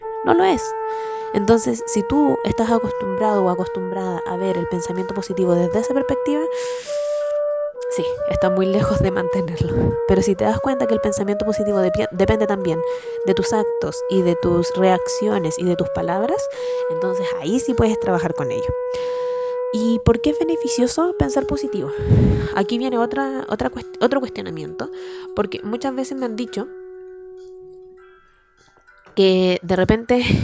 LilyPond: \new Staff \with { instrumentName = "horn" } { \time 4/4 \tempo 4 = 68 a'2 ais'4 b'4 | ais'2 b'4.~ b'16 d''16~ | d''8. b'8 d''8 cis''8 b'8 ais'4 cis''16~ | cis''8. dis''4 cis''8 b'8 ais'4 b'16~ |
b'4.~ b'16 cis''4 b'4 ais'16~ | ais'8. b'2 ais'4 gis'16~ | gis'2~ gis'8. fis'4~ fis'16~ | fis'1 | }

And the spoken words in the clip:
No lo es. Entonces, si tú estás acostumbrado o acostumbrada a ver el pensamiento positivo desde esa perspectiva, Sí, está muy lejos de mantenerlo. Pero si te das cuenta que el pensamiento positivo depende también de tus actos y de tus reacciones y de tus palabras, entonces ahí sí puedes trabajar con ello. ¿Y por qué es beneficioso pensar positivo? Aquí viene otra, otra otro cuestionamiento, porque muchas veces me han dicho que de repente,